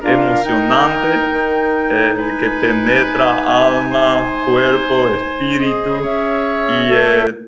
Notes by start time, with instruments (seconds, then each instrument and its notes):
0.00 bassoon D4, clarinet F4, oboe A#4, flute F5
0.44 bassoon D#4, clarinet D#4, flute G5
1.31 bassoon D#3
2.16 bassoon G#3, oboe B4, flute G#5
3.89 oboe C5
5.58 clarinet G#4, flute D#5
6.01 bassoon C#4, oboe C#5, flute E5
6.86 bassoon A3, clarinet A4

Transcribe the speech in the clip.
emocionante eh, que penetra alma, cuerpo, espíritu y eh,